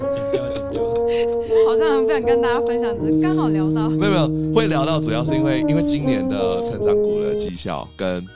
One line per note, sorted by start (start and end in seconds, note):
0.00 0.74 C#4
0.74 1.47 A#3
1.47 2.22 A3
2.23 2.98 A#3
2.99 5.24 D#3
5.27 5.61 D#4
5.61 5.99 D4
6.03 6.38 C4
6.38 6.75 A#3
6.78 7.49 G#3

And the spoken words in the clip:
剪掉剪掉，好像很不想跟大家分享，只是刚好聊到。没有没有，会聊到主要是因为因为今年的成长股的绩效跟